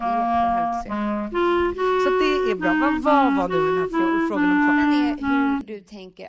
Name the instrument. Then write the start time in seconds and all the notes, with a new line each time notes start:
clarinet
0.00 A#3
0.86 G#3
1.31 F4
1.74 F#4
2.57 D#4
3.02 C#4
3.46 F#4
3.89 E4
4.32 D4
5.18 C#4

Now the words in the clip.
Det är jättehärligt att se. Så det är bra. Vad var, var nu den här frå jo, frågan om Frågan är hur du tänker